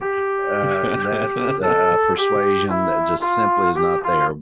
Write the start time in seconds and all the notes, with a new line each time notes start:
0.00 G4
1.62 A4
2.17 G4
2.69 E4
3.21 F4
3.75 G4
4.04 F4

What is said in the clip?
uh, that's uh, persuasion that just simply is not there.